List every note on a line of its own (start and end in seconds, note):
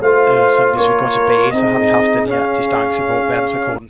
0.00 0.76 A3
0.00 1.53 F4
0.00 0.76 C5
0.00 0.76 F5
0.76 1.51 A#3
0.76 1.52 A#4
0.76 1.50 C#5
1.50 2.25 C4
1.50 2.28 D#4
1.50 3.78 G#4
1.50 2.26 D#5
2.25 3.77 C#4
2.25 3.78 C#4
2.25 3.78 F5